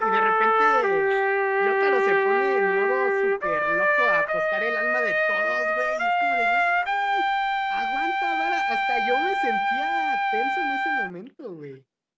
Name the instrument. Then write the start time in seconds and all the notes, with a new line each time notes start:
trumpet
0.00 A4
0.83 G4
3.41 D5
4.27 D#5
5.98 F5
6.85 G5